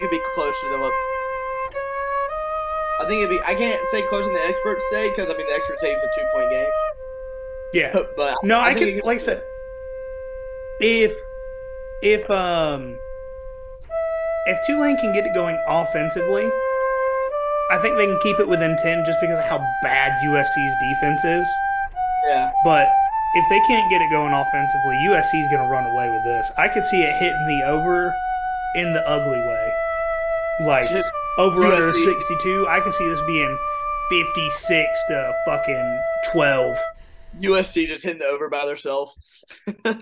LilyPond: \new Staff \with { instrumentName = "flute" } { \time 4/4 \tempo 4 = 52 c''4. cis''8 dis''4 c''4~ | c''8 cis''8 dis''4 c''2~ | c''1 | e''2 c''4 d''4 |
e''4 g''2 fis''8 g''8 | a''4 g''2 fis''4~ | fis''4 e''2 d''4~ | d''2 e''2 | }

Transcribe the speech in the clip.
could be closer than what I think it'd be. I can't say closer than the experts say because I mean the experts say it's a two point game. Yeah. but No, I, think can it- like I said, if if um if Tulane can get it going offensively, I think they can keep it within ten just because of how bad USC's defense is. yeah, But if they can't get it going offensively, USC is going to run away with this. I could see it hitting the over in the ugly way, like just over under sixty two. I can see this being fifty six to fucking twelve. USC just hitting the over by themselves.